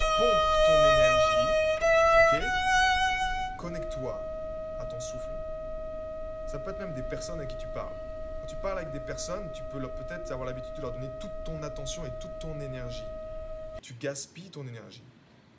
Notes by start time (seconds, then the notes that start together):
0.00 D#5
1.81 E5
2.39 F#5
3.59 D#5